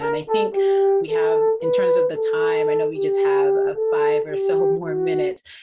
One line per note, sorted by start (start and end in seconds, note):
0.00 0.26 A#4
0.27 0.52 A4
0.52 1.06 G4
1.08 1.59 A4
1.59 2.13 B4
2.14 2.94 A4
2.94 3.74 G4
3.74 4.27 A4
4.27 4.81 G4
4.81 5.35 F#4